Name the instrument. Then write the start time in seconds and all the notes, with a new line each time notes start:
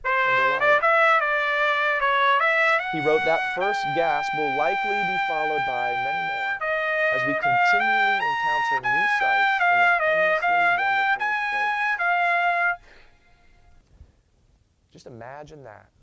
trumpet
0.04 C5
0.60 D5
0.81 E5
1.20 D5
2.00 C#5
2.40 E5
2.79 F#5
3.60 G5
6.60 D#5
7.41 F5
7.80 G5
8.20 A#5
8.83 G#5
9.20 G5
9.59 F5
9.99 D#5
10.41 F5
10.77 G5
11.19 G#5
11.98 F5